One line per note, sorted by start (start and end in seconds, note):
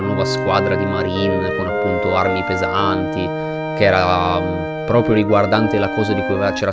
0.00 1.13 C3
0.00 2.23 D#4
0.00 1.11 G4
0.00 1.10 C5
1.11 1.67 G3
1.11 1.65 A#4
1.11 1.67 D#5
1.65 2.22 G#3
1.65 2.20 C5
1.65 2.75 F5
2.21 2.77 A#3
2.21 2.77 D4
2.21 6.06 A#4
2.75 4.96 D#3
2.75 6.61 D#4
2.75 5.23 G5
4.96 5.51 D#4
5.28 5.53 F5
5.53 6.07 D4
5.53 6.34 G5
6.06 6.61 C4
6.06 6.61 C5
6.34 6.61 G#5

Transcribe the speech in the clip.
nuova squadra di marine con appunto armi pesanti, che era um, proprio riguardante la cosa di cui c'era